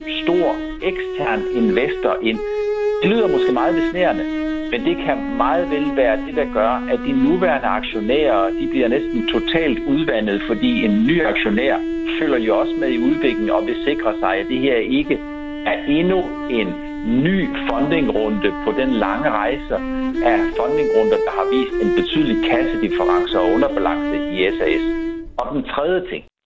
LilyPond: \new Staff \with { instrumentName = "viola" } { \time 4/4 \tempo 4 = 76 dis'4 fis'2 gis'4 | fis'8 e'8 dis'4 cis'2 | b2 e'2~ | e'4 dis'4 e'2~ |
e'2. d'4~ | d'2 cis'4 d'4~ | d'4 c'8 e'8 a'4 g'8 f'8 | e'4 f'8 e'8 d'4 e'4 | }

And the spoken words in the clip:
stor, ekstern investor ind. Det lyder måske meget besnærende, men det kan meget vel være det, der gør, at de nuværende aktionærer, de bliver næsten totalt udvandet, fordi en ny aktionær følger jo også med i udviklingen og vil sikre sig, at det her ikke er endnu en ny fundingrunde på den lange rejse af fundingrunder, der har vist en betydelig kassedifference og underbalance i SAS. Og den tredje ting,